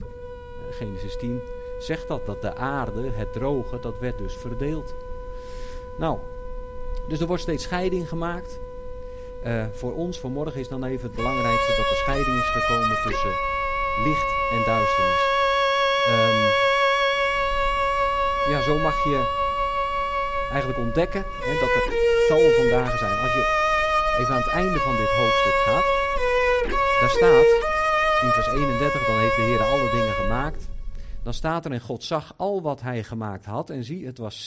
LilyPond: \new Staff \with { instrumentName = "viola" } { \time 4/4 \tempo 4 = 63 b'1~ | b'1~ | b'2.~ b'8. cis''16~ | cis''8. dis''4 cis''2~ cis''16~ |
cis''1~ | cis''2~ cis''8 b'8 ais'4 | dis''2 cis''4. b'8 | cis''8 ais'8 dis''4 cis''2 | }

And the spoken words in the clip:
Genesis 10 zegt dat, dat de aarde, het droge, dat werd dus verdeeld. Nou, dus er wordt steeds scheiding gemaakt. Uh, voor ons vanmorgen is dan even het belangrijkste dat er scheiding is gekomen tussen licht en duisternis. Um, ja, zo mag je eigenlijk ontdekken hè, dat er tal van dagen zijn. Als je even aan het einde van dit hoofdstuk gaat, daar staat in vers 31, dan heeft de Heer alle dingen gemaakt. Dan staat er en God zag al wat hij gemaakt had en zie, het was